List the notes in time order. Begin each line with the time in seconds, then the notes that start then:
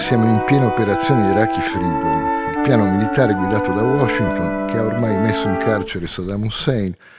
0.00 D#4 F#4 B4 F#5
0.85 E4 G5
1.68 C#4 A4 A5
2.49 D4 F#5
2.92 C#4
3.35 B3 B4
3.77 A3
4.15 E5
4.22 G3
4.99 A3 C#4 A4
5.43 G4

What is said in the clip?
siamo in piena operazione Iraqi Freedom, il piano militare guidato da Washington che ha ormai messo in carcere Saddam Hussein,